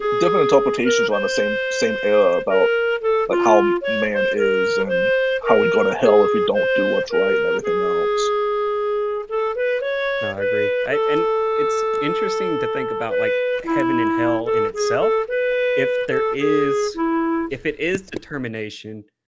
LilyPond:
\new Staff \with { instrumentName = "clarinet" } { \time 4/4 \tempo 4 = 110 gis'4. ais'8 c''2~ | c''8 ais'4 a'8 f'4 cis''8 c''8 | ais'4 c''4 ais'4 gis'4 | c''4 ais'4 gis'2~ |
gis'4 a'8 b'8 cis''4 b'4 | a'1 | b'4 e'4. a'8 gis'8 a'8 | b'4. a'8 gis'4 e'4 | }